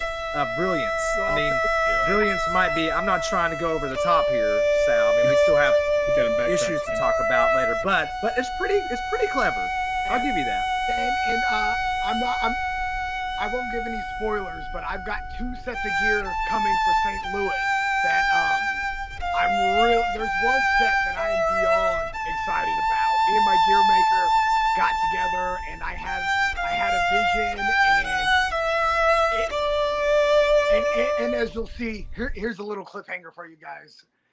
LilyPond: \new Staff \with { instrumentName = "violin" } { \time 4/4 \tempo 4 = 61 e''1 | d''2. e''4 | fis''1~ | fis''1 |
g''8 a''4 g''2 f''8~ | f''8 g''4 e''4 a''4.~ | a''2~ a''8 g''8 f''4 | g''8 fis''8 e''4 d''2 | }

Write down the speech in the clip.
uh, brilliance. I mean, you. brilliance might be. I'm not trying to go over the top here, Sal. I mean, we still have We got him back. issues to talk about later, but but it's pretty it's pretty clever. I'll give you that. and and uh i'm not i'm i won't give any spoilers but i've got two sets of gear coming for st louis that uh i'm really there's one set that i am beyond excited about. Me and my gear maker got together and i had i had a vision and it and and, and as you'll see here, here's a little cliffhanger for you guys.